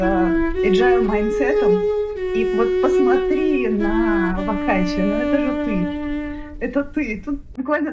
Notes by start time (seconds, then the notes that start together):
0.00 E4
0.54 F#4
1.08 G#4
2.16 F#4
3.78 E4
4.36 D4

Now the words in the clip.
э, agile mindset ом. И вот посмотри на вакансию, ну это же ты. Это ты. Тут буквально